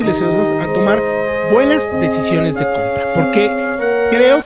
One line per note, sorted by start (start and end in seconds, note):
0.00 0.64 D#3
0.00 1.26 D#4
0.00 0.63 G4
0.00 2.53 D#5
0.63 1.90 G#3
0.63 1.88 C5
1.26 3.78 G#4
1.88 2.54 C4
1.88 2.51 D#5
2.52 3.16 C#4
2.52 4.42 C#5
2.52 3.80 F5
3.16 3.78 C4
3.78 4.42 A#3
3.78 4.41 A#4
3.78 4.42 F#5